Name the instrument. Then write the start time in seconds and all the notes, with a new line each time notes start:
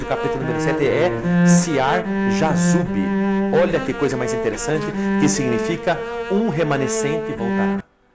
cello
0.02 A#3
0.41 D#3
0.82 A#2
1.22 F3
1.64 A#3
1.83 A3
2.04 G3
2.47 F3
2.85 G3
3.73 C4
3.89 A#3
4.12 A3
4.55 A#3
4.73 G#3
4.93 G3
5.34 A3
5.75 A#3
6.57 A3
7.37 G3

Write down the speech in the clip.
do capítulo número 7, é Siar Jazub. Olha que coisa mais interessante, que significa um remanescente voltará.